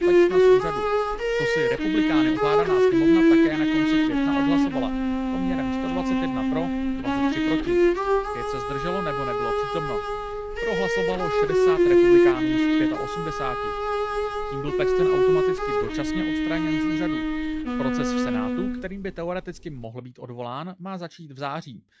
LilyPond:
\new Staff \with { instrumentName = "viola" } { \time 4/4 \tempo 4 = 102 f'8 fis'8 gis'4 ais'4 dis'4 | gis'8 fis'8 e'4 dis'4 cis'4 | c'1 | cis'8 dis'8 f'8 g'8 gis'2~ |
gis'2 ais'4 gis'8 fis'8 | f'4 dis'4 gis'2~ | gis'4 fis'4. gis'8 dis'4~ | dis'2 b2 | }